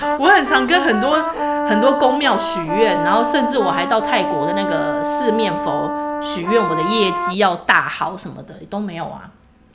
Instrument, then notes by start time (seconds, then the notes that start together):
trombone
0.00 D4
0.23 F#4
0.45 G4
0.70 C#4
0.90 F#4
1.11 E4
1.37 D4
2.22 E4
2.66 D4
3.57 C#4
3.98 D4
6.46 F4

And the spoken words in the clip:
我很常跟很多很多宫庙许愿，然后甚至我还到泰国的那个四面佛许愿，我的业绩要大好什么的都没有啊。